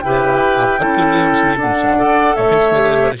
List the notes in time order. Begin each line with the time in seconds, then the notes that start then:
0.00 E4 G4 B4 G5
0.79 C#4 E4 A4
1.57 D4 F#5
1.96 A4 D5
2.35 A3 C#5 E5
2.74 G4